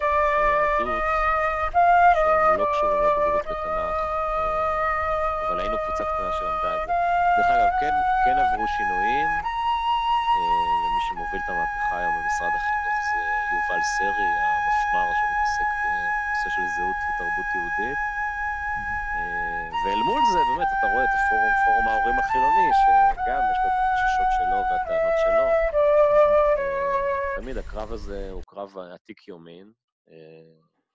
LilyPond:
\new Staff \with { instrumentName = "flute" } { \time 4/4 \tempo 4 = 70 d''4 dis''4 f''8 dis''8 d''4 | dis''1 | f''4 fis''4 gis''4 ais''4~ | ais''4 gis''2.~ |
gis''1~ | gis''2. ais''4 | g''2 a''8 g''8 fis''4~ | fis''4 e''4 d''4 cis''4 | }